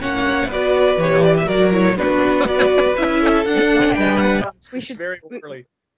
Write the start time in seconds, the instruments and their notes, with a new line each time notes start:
0.00 cello A#3, viola C#4, violin C#5 F#5
0.46 cello B3, viola F#4, violin B4 D5
0.97 cello E3, viola G4, violin C#5
1.23 violin D5
1.37 violin E5
1.44 cello F#3, viola F#4, violin A#4 D5
1.71 viola E4, violin C#5
1.95 cello B3, viola D4, violin F#4 B4
2.45 viola F#4, violin B4 D5
2.96 cello C#4, viola E4, violin E5
3.20 violin A4
3.45 cello D4, viola D4, violin F#5
3.94 cello G3, violin B4 G5
4.17 violin F#5